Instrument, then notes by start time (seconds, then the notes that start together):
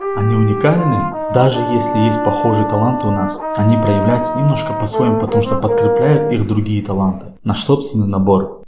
trombone
0.00 G4
0.76 F4
1.12 D#4
1.50 D4
3.41 D#4
4.90 A3
5.29 A#3
5.43 C4
5.63 A#3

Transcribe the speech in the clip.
они уникальны, даже если есть похожие таланты у нас. Они проявляются немножко по-своему, потому что подкрепляют их другие таланты. Наш собственный набор.